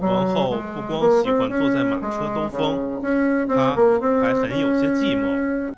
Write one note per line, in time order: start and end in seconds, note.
0.00 0.49 F#3
0.49 0.99 G#3
0.99 1.24 A#3
1.24 1.48 C4
1.48 1.98 C#4
2.01 2.50 G#3
2.50 3.00 C#3
3.01 3.47 C#4
3.47 3.72 C4
3.75 4.00 A#3
4.00 4.47 C4
4.47 5.72 C#4